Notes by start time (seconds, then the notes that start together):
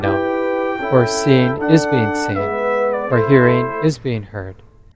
0.00 E4 G4 B4 G5
0.78 C#4 E4 A4
1.58 D4 F#5
2.33 G#3 B3 B4 E5
2.92 D5
3.12 A3 E4 A4 C5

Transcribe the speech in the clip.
known, or seeing is being seen, or hearing is being heard.